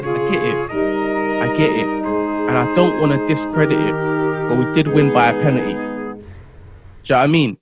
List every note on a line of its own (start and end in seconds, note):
0.00 0.67 C#3
0.00 0.67 F4
0.00 0.69 G#4
0.00 0.67 C#5
0.67 2.05 G3
0.67 4.84 D#4
0.67 2.03 A#4
0.67 2.01 D#5
2.04 3.53 G#3
2.04 3.54 G#4
2.04 3.52 C5
3.52 4.86 D#3
3.52 4.85 G4
3.52 4.84 A#4
4.84 6.19 G#3
4.84 6.18 B3
4.84 6.18 D#4
4.84 6.18 G#4